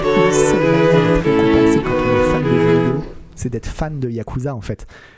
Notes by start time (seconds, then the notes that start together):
0.00 D3 F#4 A4 C#5
0.32 B4
0.61 E3 E4 G#4
0.92 D4
1.23 A2 C#4 E4 A4
1.82 D#3 B3 F#4 B4
2.42 E3 E4 G#4